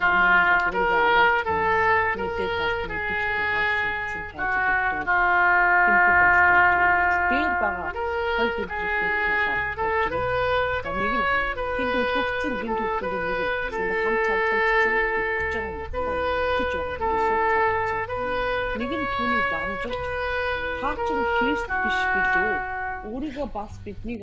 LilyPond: \new Staff \with { instrumentName = "oboe" } { \time 4/4 \tempo 4 = 83 f'4 ais'4 a'4 ais'4 | gis'2 fis'4 f'4~ | f'2. ais'4 | gis'4. a'8 b'4 cis''4 |
b'4. a'8 b'4 a'4~ | a'2 b'4. a'8~ | a'4 b'4 cis''4. b'8~ | b'4 ais'4 fis'2 | }